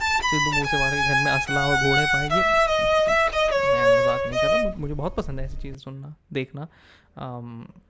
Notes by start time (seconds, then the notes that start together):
0.00 A5
0.22 B5
0.52 A5
0.64 G#5
1.47 F#5
2.30 E5
2.67 D#5
3.08 E5
3.33 D#5
3.50 C#5
4.31 D#5